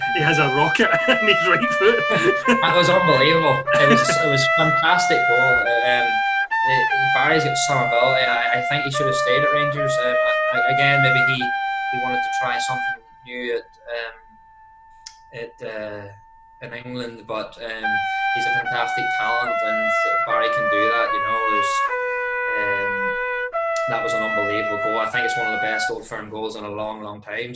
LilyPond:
\new Staff \with { instrumentName = "trumpet" } { \time 4/4 \tempo 4 = 74 g''4 e''4 d''4 c''4~ | c''8 d''8 e''4 f''4 g''4 | a''8 g''8 f''2 d''4 | dis''4 f''4 g''2 |
a''1~ | a''2 g''4 fis''4 | e''4 d''4 cis''4 b'4~ | b'4 e''2 fis''4 | }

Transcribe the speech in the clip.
he has a rocket in his right foot. that was unbelievable. It was it was fantastic goal. Um, Barrie's got some ability. I, I, think he should have stayed at Rangers. Um, I, again, maybe he, he wanted to try something new at um, at uh, in England, but um, he's a fantastic talent, and Barrie can do that. You know, there's um, that was an unbelievable goal. I think it's one of the best Old Firm goals in a long, long time.